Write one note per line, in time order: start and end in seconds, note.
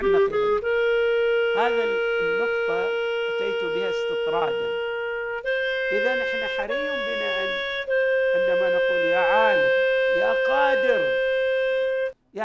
0.01 0.30 G4
0.30 0.60 G#4
0.61 5.44 A#4
5.44 6.65 C5
6.68 7.87 C#5
7.87 12.11 C5